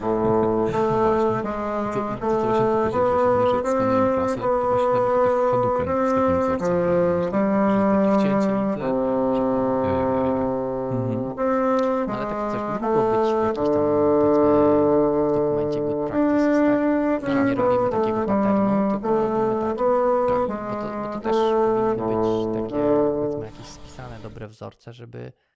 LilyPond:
\new Staff \with { instrumentName = "bassoon" } { \time 4/4 \tempo 4 = 82 a,4 a4 gis4 a4 | b4 c'4 b2 | c'4 f4 g2 | c2.~ c8 c'8~ |
c'8 gis4 a4 d4.~ | d2 d'4. cis'8 | b8 a8 g4 a4 b4 | gis4 a4 a,4 d4 | }